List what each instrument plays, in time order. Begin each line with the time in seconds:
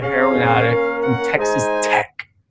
0.00 trombone C#4, tuba C#4, horn G#4, trumpet F5
0.36 tuba C4
0.66 tuba A#3, horn A#4
1.02 trumpet F#5
1.34 tuba G#3, trombone D#4, horn C5, trumpet G#5